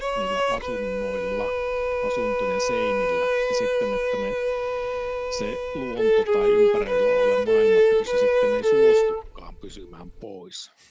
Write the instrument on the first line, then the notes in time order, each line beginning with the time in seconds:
violin
0.00 C#5
0.61 B4
5.97 A4
6.26 G#4
6.86 B4
7.45 A4
8.06 B4
8.62 A4